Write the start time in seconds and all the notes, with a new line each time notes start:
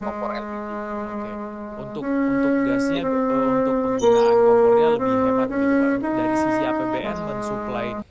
0.00 G#3
2.00 C#4
3.01 C4
4.00 A#3
4.98 C4
5.49 C#4
6.01 D#4
7.03 G#3